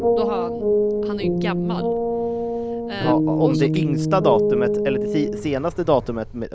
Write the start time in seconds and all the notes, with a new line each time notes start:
0.00 A#3
0.59 G#3
1.22 F3
1.78 A#3
3.00 D#3
4.19 G#3